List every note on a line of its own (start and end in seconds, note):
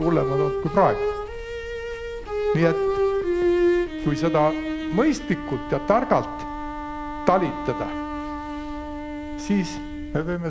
0.01 0.65 G4
0.65 1.27 G#4
1.27 2.24 A#4
2.26 2.58 G#4
2.60 3.23 G4
3.23 3.87 F4
3.87 5.16 D#4
5.17 10.33 D4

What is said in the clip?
hullemad olnud kui praegu. nii et kui seda mõistlikult ja targalt talitada, siis me võime